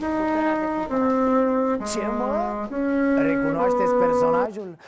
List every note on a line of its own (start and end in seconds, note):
0.00 0.89 D#4
0.89 1.78 C4
1.79 2.68 G#3
2.69 3.56 C#4
3.56 4.45 B3